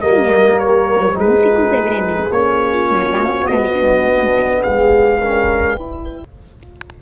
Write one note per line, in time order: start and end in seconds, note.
0.00 1.16 G3
0.00 1.13 A#3
0.00 1.15 A#4
0.00 0.58 D#5
0.58 1.16 C#5
1.13 2.30 G#3
1.13 2.29 D#4
1.13 2.90 G#4
1.13 2.31 B4
2.30 3.45 A#3
2.30 3.48 C#4
2.30 3.46 C#5
2.92 4.61 F#4
3.46 5.21 B3
3.46 4.64 B3
3.46 4.62 D#5
4.61 5.77 G#3
4.61 5.19 G#4
4.61 5.77 F5
5.19 5.77 C#4
5.19 5.77 A#4